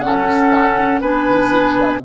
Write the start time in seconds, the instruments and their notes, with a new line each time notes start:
0.00 bassoon C#4, clarinet C#4, oboe A4, flute F#5
1.00 bassoon B3, clarinet D4, oboe B4, flute G#5